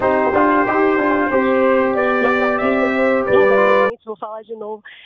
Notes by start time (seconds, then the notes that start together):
0.00 C4 D#4 G4 C5
0.33 D4 F4
0.66 D#4 G4
0.96 D4 F4
1.30 C4 G4 C5
1.93 B3 D5
2.58 C4 E5
2.95 C5
3.26 G3 B4 D5
3.56 F4